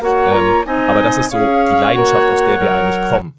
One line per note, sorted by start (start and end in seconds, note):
0.00 0.64 A#3
0.00 0.31 F#4
0.00 0.66 C#5
0.00 0.31 F#5
0.31 0.63 F4
0.31 0.63 A#5
0.64 1.30 C4
0.64 1.28 D#4
0.64 1.29 D#5
0.64 1.29 G#5
1.29 1.96 C#4
1.29 1.91 G#4
1.29 3.21 C#5
1.29 1.93 F5
1.91 2.59 A#3
1.91 2.54 F#4
1.91 3.20 F#5
2.56 3.22 F#3
2.56 3.20 A#4